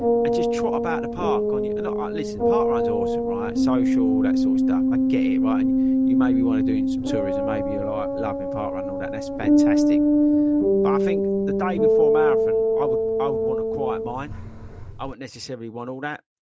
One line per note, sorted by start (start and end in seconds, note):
0.00 1.18 A#3
1.21 2.39 G#3
2.39 3.54 A#3
3.54 7.05 C4
7.05 9.41 C#4
9.43 10.60 D4
10.60 11.76 G3
11.76 14.11 A3